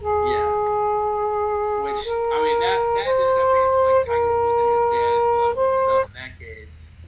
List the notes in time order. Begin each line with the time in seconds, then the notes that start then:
0.00 G#4
2.04 A#4
3.04 C5
4.05 A#4
5.54 C5